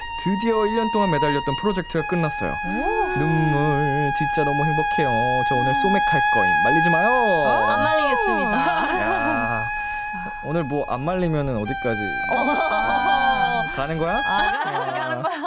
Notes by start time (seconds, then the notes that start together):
0.00 A#5
1.97 G#5
11.64 G5
14.07 G#5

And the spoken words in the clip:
드디어 1년 동안 매달렸던 프로젝트가 끝났어요. 눈물 진짜 너무 행복해요. 저 오늘 소맥 할 거임. 말리지 마요. 안 말리겠습니다. 야. 오늘 뭐 안 말리면은 어디까지 어. 가는 거야? 아, 가- 가는 거야.